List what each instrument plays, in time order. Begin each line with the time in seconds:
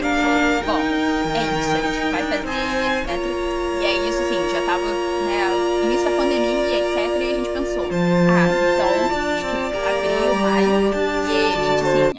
0.00 cello A#3, viola D4, violin A#4 F5
0.62 viola D#4, cello D#4, violin G5
1.24 cello D#3
1.83 cello D#4
2.16 cello D4
2.43 cello C4, violin C5 G#5
3.04 cello A#3, viola F4, violin C#5 A#5
5.48 violin D5
7.89 cello F3, violin C5 A5
8.49 cello F4
8.81 cello E4
9.09 cello D4, violin D5
9.42 cello C4
9.73 cello A#3, viola G4, violin A#5
10.03 cello A3
10.31 cello G3
10.91 cello D4, violin A5
11.26 violin A4
11.53 cello D3, viola F#4, violin D5
11.83 violin C5